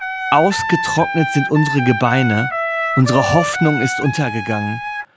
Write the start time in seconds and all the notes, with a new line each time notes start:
0.00 F#5
0.50 A5
0.99 G5
1.54 A5
1.78 G5
2.04 F#5
2.51 E5
3.05 D5
3.53 F#5
4.03 G#5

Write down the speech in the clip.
ausgetrocknet sind unsere Gebeine, unsere Hoffnung ist untergegangen,